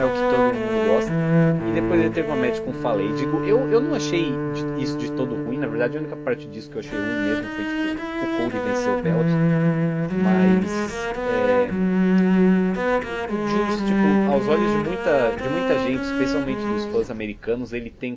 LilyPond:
\new Staff \with { instrumentName = "cello" } { \time 4/4 \tempo 4 = 113 b4 a4 e4 a,4 | a4 d2.~ | d1~ | d4 d'4 dis'4 e'4 |
b4 e2 fis4 | gis8 ais8 b4 fis2 | b8 ais8 gis4 g4 gis4 | ais4 c'4 cis'4 gis4 | }